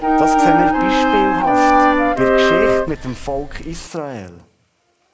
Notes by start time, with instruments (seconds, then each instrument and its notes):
0.00 bassoon D#4, clarinet D#4, oboe A#4, flute G5
0.36 bassoon D4
0.70 bassoon C4, oboe C5, flute G#5
1.40 bassoon B3, clarinet D4, oboe D5, flute G5
1.98 flute F5
2.14 bassoon C4, clarinet G4, oboe C5, flute D#5